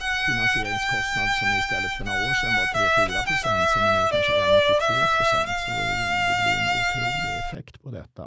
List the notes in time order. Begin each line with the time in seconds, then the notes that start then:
0.00 F#5
0.64 G5
2.05 F#5
2.73 E5
3.08 F#5
3.25 G5
3.43 E5
4.11 D5
4.80 E5
5.46 F5